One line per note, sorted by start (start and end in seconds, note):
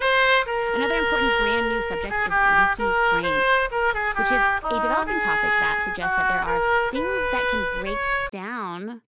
0.00 0.45 C5
0.46 2.07 A#4
2.09 2.29 G#4
2.29 2.75 G4
2.78 3.23 A#4
3.23 3.69 C5
3.71 3.94 A#4
3.94 4.14 G#4
4.14 4.60 G4
4.62 5.06 D#4
5.06 5.98 G#4
6.00 6.46 F#4
6.46 6.92 A#4
6.94 7.85 B4
7.85 8.30 C#5